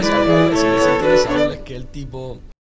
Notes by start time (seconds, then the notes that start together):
0.00 G#3 E4 B4 D5
0.26 E3 G#4
0.50 A3 A4 C#5
0.78 B3
0.99 D4 F#4 B4
1.26 B3 D4 C#5
1.37 D5